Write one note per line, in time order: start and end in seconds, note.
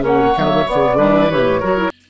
0.00 0.34 A#3
0.00 0.32 C#4
0.00 0.97 C#5
0.00 0.37 F#5
0.37 0.65 F#3
0.37 0.48 B3
0.37 0.69 E5
0.48 0.64 A#3
0.65 0.97 B3
0.65 0.96 B3
0.65 1.30 D5
0.96 1.29 G3
0.96 1.28 D4
0.96 1.59 B4
1.30 1.62 E3
1.30 1.62 G4
1.30 1.90 C#5
1.59 1.90 F#3
1.59 1.77 F#4
1.59 1.90 A#4
1.77 1.90 E4